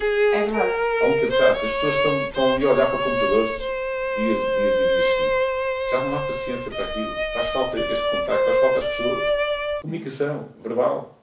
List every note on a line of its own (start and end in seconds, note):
0.00 0.49 G#4
0.52 1.29 A#4
1.29 1.53 C5
1.53 2.30 C#5
2.33 2.59 C5
2.60 3.59 C#5
3.59 6.70 C5
6.71 7.75 D#5
7.76 8.28 D5
8.30 8.80 C5
8.80 9.82 D5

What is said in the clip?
É verdade. Há um cansaço. As pessoas estão, estão ali a olhar para computadores dias, dias e dias seguidos. Já não há paciência para aquilo. Faz falta este contacto, faz falta às pessoas. Comunicação verbal.